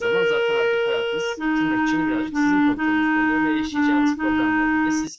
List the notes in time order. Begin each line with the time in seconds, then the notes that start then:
0.01 A#4
1.37 D#4
2.31 D4
2.75 D#4
3.71 D4
4.15 D#4